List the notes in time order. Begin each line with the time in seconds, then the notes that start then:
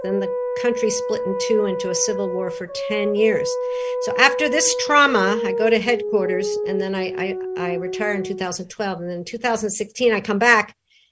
0.00 B4
2.66 C#5
3.15 B4
5.03 A#4
5.84 G#4
6.91 F#4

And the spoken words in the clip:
Then the country split in two into a civil war for 10 years. So after this trauma, I go to headquarters and then I, I, I retire in 2012. And then in 2016, I come back.